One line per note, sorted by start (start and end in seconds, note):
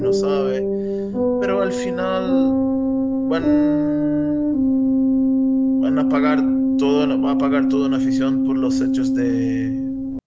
0.00 1.13 G3
1.14 2.26 B3
2.26 3.39 C4
3.42 4.53 D4
4.53 10.19 C4